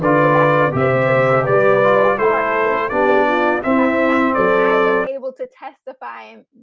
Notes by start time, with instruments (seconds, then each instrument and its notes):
0.00 tuba D3, trombone F4, horn B4, trumpet D5
0.71 tuba C3, trombone G4, trumpet E5
0.78 horn C5
1.44 tuba G3, horn B4, trumpet D5
1.83 trombone F4
2.17 tuba A3, trombone E4, horn A4, trumpet C5
2.89 tuba B3, trombone D4, horn G4, trumpet D5
3.27 horn F4
3.62 trombone C4, tuba C4, horn E4, trumpet E5
4.33 tuba F#3, horn A4, trumpet D5